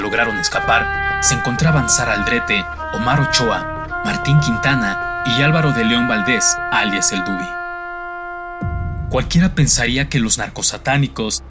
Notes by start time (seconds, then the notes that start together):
0.00 G#4
0.52 G4
1.64 F4
2.77 D#4
3.88 F4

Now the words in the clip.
lograron escapar se encontraban Sara Aldrete, Omar Ochoa, Martín Quintana y Álvaro de León Valdés, alias el Dubi. Cualquiera pensaría que los narcosatánicos